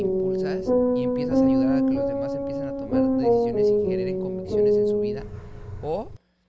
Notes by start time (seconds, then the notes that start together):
0.00 F#3
0.66 B3
1.30 C4
1.93 C#4
2.91 C4
3.22 A#3
3.53 G#3
3.84 F#3
4.51 G#3